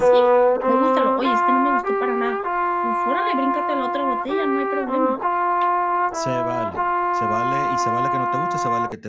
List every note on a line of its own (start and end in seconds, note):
0.00 0.60 B3
0.61 1.22 C4
1.23 1.84 F4
1.84 2.44 G4
2.44 4.27 F4
4.29 4.87 G4
4.87 5.18 C4
5.22 6.11 F4
6.11 6.73 E4
6.76 8.90 F4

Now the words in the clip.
sí, degústalo. Oye, este no me gustó para nada pues órale, bríncate a la otra botella, no hay problema. Se vale, se vale y se vale que no te guste, se vale que te